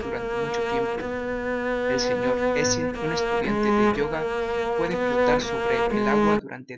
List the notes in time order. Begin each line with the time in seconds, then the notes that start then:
0.00 A#3
1.01 B3
2.94 A#3
3.46 G#3
3.95 A#3
4.91 B3
5.41 A#3
5.90 G#3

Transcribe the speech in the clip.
durante mucho tiempo. El señor S., un estudiante de yoga, puede flotar sobre el agua durante